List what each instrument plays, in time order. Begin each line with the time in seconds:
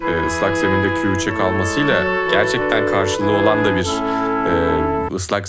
0.00 bassoon E3, clarinet E4, oboe G#4, flute B4
1.26 bassoon A3, oboe A4, flute C#5
1.59 bassoon G#3
1.88 bassoon F#3, clarinet F#4
2.25 bassoon E3
2.54 bassoon D3, flute B4
3.17 bassoon E3, clarinet E4, oboe G#4
3.48 clarinet D4
3.82 bassoon A2, clarinet C#4, oboe E4, flute A4